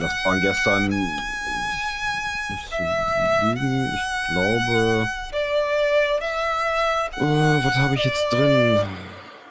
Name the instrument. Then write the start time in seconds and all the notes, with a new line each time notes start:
violin
0.00 F#5
0.91 G#5
2.71 E5
3.55 F#5
5.32 D5
6.20 E5
7.12 F#5
7.96 D5